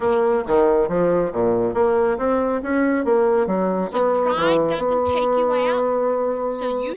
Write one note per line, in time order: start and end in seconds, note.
0.00 0.43 A#3
0.47 0.88 D#3
0.88 1.32 F3
1.32 1.74 A#2
1.74 2.17 A#3
2.18 2.61 C4
2.62 3.04 C#4
3.04 3.46 A#3
3.46 3.90 F#3
3.91 4.35 B3
4.36 4.77 E3
4.77 6.93 B3